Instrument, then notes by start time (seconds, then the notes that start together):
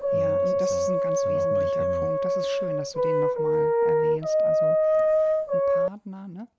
horn
0.00 C#5
2.94 B4
3.35 A#4
4.22 D#5
5.48 C#5